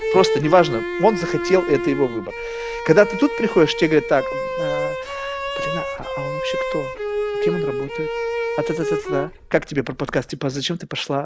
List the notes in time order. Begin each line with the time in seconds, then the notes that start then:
0.00 A4
0.42 F4
2.28 A#4
4.15 C5
5.05 C#5
6.03 C5
6.97 G#4
7.88 A#4
8.79 G#4
9.05 F#4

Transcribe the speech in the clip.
Просто неважно. Он захотел, это его выбор. Когда ты тут приходишь, тебе говорят так, а, блин, а, а он вообще кто? Кем он работает? А та та та та Как тебе про подкаст? Типа, а зачем ты пошла?